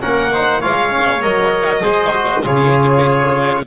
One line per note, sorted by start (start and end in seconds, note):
0.00 0.64 A#3
0.00 0.30 C#4
0.00 0.32 A#4
0.00 0.61 F#5
0.32 0.62 D#4
0.32 0.60 C5
0.60 1.24 G#3
0.60 0.89 F4
0.60 1.81 C#5
0.60 1.22 F5
0.89 1.19 C#4
1.21 1.83 F#3
1.21 1.81 A#4
1.21 2.43 D#5
1.81 2.44 G#3
1.81 2.12 G#4
1.81 2.44 C5
2.12 2.43 F#4
2.43 3.63 C#3
2.43 3.63 F4
2.43 3.63 G#4
2.43 3.63 C#5